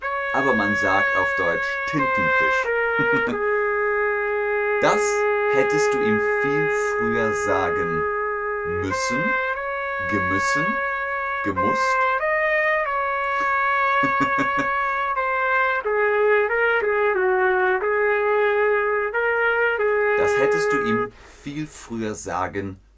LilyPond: \new Staff \with { instrumentName = "trumpet" } { \time 4/4 \tempo 4 = 91 cis''2. c''4 | ais'4 gis'2.~ | gis'1~ | gis'4. c''4 cis''4.~ |
cis''4. c''4 dis''4 cis''8~ | cis''2. c''4 | gis'4 ais'8 gis'8 fis'4 gis'4~ | gis'4 ais'4 gis'2 | }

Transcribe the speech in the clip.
aber man sagt auf Deutsch Tintenfisch. das hättest du ihm viel früher sagen müssen, gemüssen, gemusst. das hättest du ihm viel früher sagen